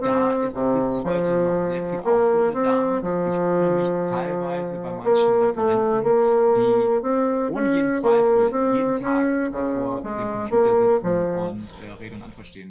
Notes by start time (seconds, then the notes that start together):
0.00 C4
0.54 C3
1.03 F3
2.04 A#3
2.53 C4
3.02 F3
5.03 A#3
5.55 A3
6.03 A#3
7.02 C4
7.53 C#4
8.02 A#3
8.50 C4
9.00 C#4
9.51 C#3
10.03 G#3
10.50 A#3
11.03 F3